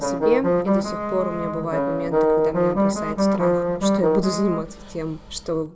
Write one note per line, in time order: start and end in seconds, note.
0.00 0.19 C#3
0.19 0.40 D#3
0.43 0.64 F3
0.65 0.82 G3
0.82 1.66 G#3
1.70 2.10 C#3
2.10 2.52 D#3
2.53 2.74 F3
2.74 2.93 G3
2.93 3.14 G#3
3.16 3.37 G3
3.37 3.79 F3
3.80 4.01 G3
4.01 4.21 D#3
4.21 4.63 G#3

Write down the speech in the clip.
себе, и до сих пор у меня бывают моменты, когда меня бросает страх, что я буду заниматься тем, что